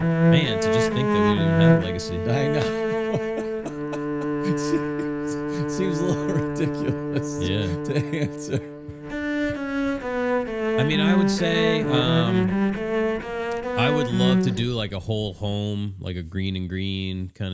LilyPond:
\new Staff \with { instrumentName = "cello" } { \time 4/4 \tempo 4 = 132 e4 a4 gis4 e4 | a1 | d1~ | d1~ |
d1 | d'4 cis'4 b4 a4 | g4 a4 d8 e8 fis8 g8 | a4 ais4 b4 fis4 | }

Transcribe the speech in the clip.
Man, to just think that we would even have a legacy. I know. seems, seems a little ridiculous Yeah. to answer. I mean, I would say um I would love to do like a whole home, like a Greene and Greene kind